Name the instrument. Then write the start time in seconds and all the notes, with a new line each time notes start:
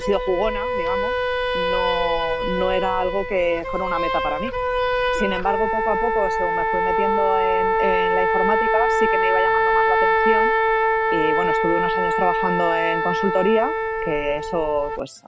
oboe
0.00 B4
3.63 C5
4.51 B4
5.44 A4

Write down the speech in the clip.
sido jugona, digamos, no, no era algo que fuera una meta para mí. Sin embargo, poco a poco, según me fui metiendo en, la informática, sí que me iba llamando más la atención y bueno, estuve unos años trabajando en consultoría, que eso pues